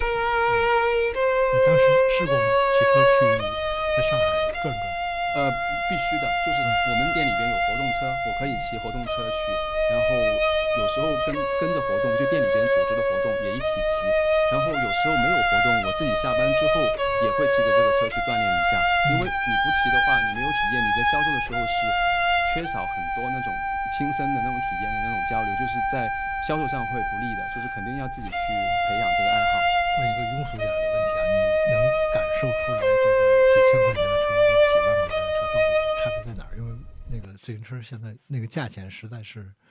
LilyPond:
\new Staff \with { instrumentName = "violin" } { \time 4/4 \tempo 4 = 53 ais'4 c''4 cis''4 dis''4 | f''1 | dis''2 cis''2 | dis''4 f''4 dis''4 cis''4 |
f''4 g''4 gis''4 f''4 | g''1~ | g''4 f''2 dis''4~ | dis''4 c''4 d''4 dis''4 | }